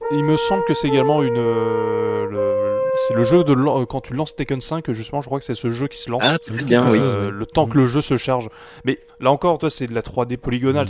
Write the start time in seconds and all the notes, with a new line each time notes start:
0.01 A#4
0.87 A4
1.16 A#4
2.34 C5
3.52 A#4